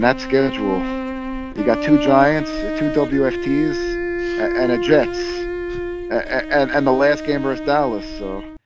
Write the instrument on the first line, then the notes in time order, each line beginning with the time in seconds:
viola
0.00 C4
1.57 D4
2.33 D#4
3.11 F4
6.23 D#4